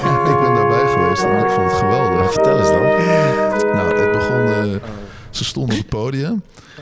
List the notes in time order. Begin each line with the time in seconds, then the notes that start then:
0.00 C#3 F4 G#4 C#5
1.17 F#3 F#4 A#4
2.33 G3 D#4 D#5
3.50 G#3 G#4 B4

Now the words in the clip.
Ja. Ik ben daarbij geweest en Oh, ik ja. vond het geweldig. maar vertel eens dan. Nou, het begon... eh, Ze stonden op het podium.